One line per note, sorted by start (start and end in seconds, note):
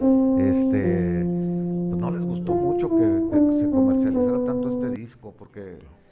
0.00 0.81 C4
0.81 2.46 F3
2.48 2.88 F4
2.88 3.29 E4
3.31 3.71 D4
3.71 4.12 C4
4.14 4.96 B3